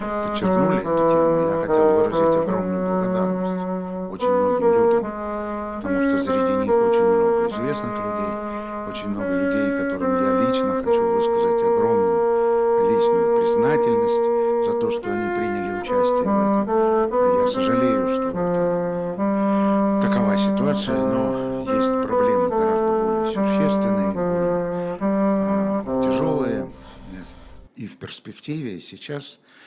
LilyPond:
\new Staff \with { instrumentName = "bassoon" } { \time 4/4 \tempo 4 = 72 gis8 fis8 e4 dis8 e8 fis4~ | fis4 b8 ais8 gis4 cis'8 c'8 | ais4 gis2 cis'4 | c'4 ais2.~ |
ais2 f'4 b8 g8 | a8 b8 c'4 f4 g4~ | g4 c4 c'8 b8 a4 | g4 f4 g4 c4 | }